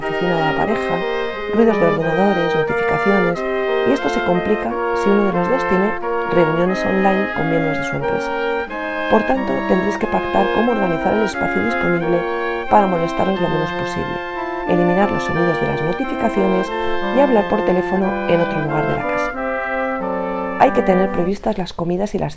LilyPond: <<
  \new Staff \with { instrumentName = "trumpet" } { \time 4/4 \tempo 4 = 90 dis''2. g''4 | f''4 dis''4 f''8 dis''8 cis''4 | c''4 cis''4 dis''4 f''4 | g''4 gis''4 ais''4 gis''4 |
g''4 f''4 g''2 | a''2. g''4~ | g''4 a''2 g''4 | f''4 e''4 d''2 | }
  \new Staff \with { instrumentName = "oboe" } { \time 4/4 ais'4 c''4. d''8 dis''4 | d''4 c''2 ais'4 | a'4 ais'4 gis'2 | ais'4 c''4 cis''4 c''4~ |
c''8 ais'8 gis'4 cis''4 c''4~ | c''2 d''2 | c''2. b'4 | c''8 d''8 g'4 a'4 g'4 | }
  \new Staff \with { instrumentName = "horn" } { \time 4/4 g'2 gis'4 ais'4~ | ais'8 gis'8 g'4 f'2~ | f'2 dis'4 cis'4~ | cis'4 dis'4 e'4 f'4 |
e'4 f'2 e'4 | f'1 | e'4 f'2~ f'8 e'8~ | e'8 d'8 c'2 b4 | }
  \new Staff \with { instrumentName = "bassoon" } { \time 4/4 dis'8 cis'8 c'8 ais8 gis8 g8 f16 dis8. | ais4 c'8 ais8 a4 ais4 | f4 ais4 c'4 cis'4 | ais4 gis4 g4 gis8 ais8 |
c'4 cis'8 c'8 ais4 c'4 | f4 f'8 e'8 d'8 c'8 ais4 | c'8 ais8 a8 g8 f4 g4 | a8 b8 c'4 fis4 g4 | }
>>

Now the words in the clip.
oficina de la pareja, ruidos de ordenadores, notificaciones y esto se complica si uno de los dos tiene reuniones online con miembros de su empresa. Por tanto, tendréis que pactar cómo organizar el espacio disponible para molestaros lo menos posible, eliminar los sonidos de las notificaciones y hablar por teléfono en otro lugar de la casa. Hay que tener previstas las comidas y las